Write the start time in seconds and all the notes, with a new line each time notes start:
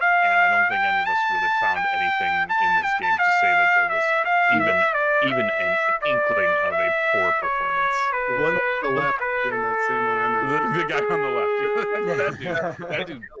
0.00 F5
0.70 G5
1.05 A5
1.75 G5
2.49 A5
2.82 G5
3.02 A5
3.18 F5
3.89 E5
4.24 F5
4.59 E5
4.93 D5
5.30 E5
6.01 D5
6.71 E5
7.41 C#5
8.12 B4
8.82 C#5
9.20 B4
9.51 A4
10.93 G#4